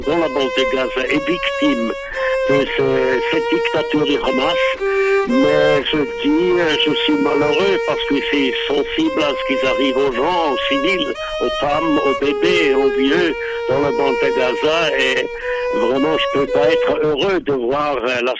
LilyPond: \new Staff \with { instrumentName = "violin" } { \time 4/4 \tempo 4 = 113 c''2 cis''2 | c''4 ais'2. | c''4 g'4 c''4 ais'4~ | ais'1~ |
ais'4 c''2 cis''4~ | cis''4 dis''4 cis''4 gis'4~ | gis'4 ais'2.~ | ais'4 b'4 cis''4 b'4 | }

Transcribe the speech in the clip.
dans la bande de Gaza est victime de cette dictature du Hamas. Mais je dis, je suis malheureux parce que c'est sensible à ce qui arrive aux gens, aux civils, aux femmes, aux bébés, aux vieux dans la bande de Gaza. Et vraiment, je peux pas être heureux de voir la